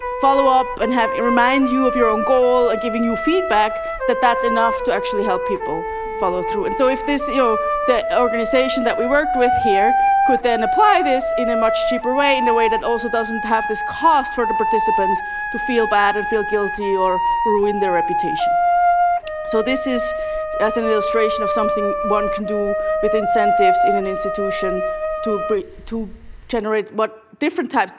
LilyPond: \new Staff \with { instrumentName = "flute" } { \time 4/4 \tempo 4 = 75 b'4 c''4 d''4 e''4~ | e''4 c''4 b'4 a'4~ | a'4 d''4 e''4. fis''8 | g''4 fis''4 e''4 a''4 |
gis''2 a''4 gis''4~ | gis''4 ais''4 gis''4 f''4 | dis''2 d''2 | dis''4 f''4 dis''2 | }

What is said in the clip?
follow up and have remind you of your own goal and giving you feedback that that's enough to actually help people follow through. And so if this, you know, the organization that we worked with here could then apply this in a much cheaper way, in a way that also doesn't have this cost for the participants to feel bad and feel guilty or ruin their reputation. So this is as an illustration of something one can do with incentives in an institution to, to generate what different types.